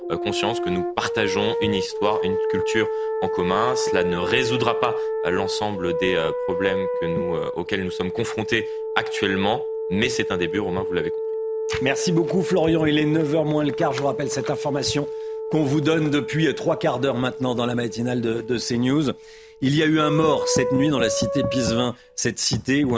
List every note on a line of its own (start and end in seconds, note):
0.00 0.95 F4
0.97 1.89 A#4
1.89 5.70 A4
5.71 7.62 B4
7.63 19.99 A4
19.99 20.94 B4
20.94 21.89 C#5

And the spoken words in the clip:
conscience que nous partageons une histoire, une culture en commun. Cela ne résoudra pas l'ensemble des problèmes auxquels nous sommes confrontés actuellement, mais c'est un début, Romain, vous l'avez compris. Merci beaucoup Florian. Il est 9h moins le quart. Je vous rappelle cette information qu'on vous donne depuis trois quarts d'heure maintenant dans la matinale de, de, CNews. Il y a eu un mort cette nuit dans la cité Pisevin, cette cité où